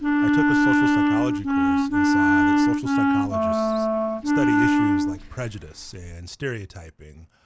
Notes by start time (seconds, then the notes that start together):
0.00 D4
1.41 C#4
1.88 D4
2.81 C#4
3.27 A3
4.22 D4